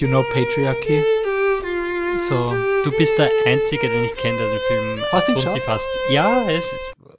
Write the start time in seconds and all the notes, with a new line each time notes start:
0.02 A#4
0.84 A4
1.24 G4
1.63 F4
2.49 G4
2.90 A4
3.71 A#4
4.16 C5
4.97 D5
5.37 C5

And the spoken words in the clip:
you know patriarchy? So, Du bist der Einzige, den ich kenne, der den Film Hast du ihn abgrundtief fasst. Ja, es ist